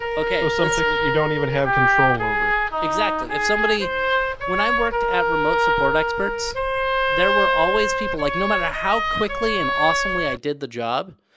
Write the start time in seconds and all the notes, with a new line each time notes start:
0.00 A#4
1.64 G4
2.18 G#4
2.70 D#4
3.28 G#4
3.80 C5
4.40 C#5
4.91 A#4
6.55 C5
8.17 C#5
8.72 D#5
9.28 C#5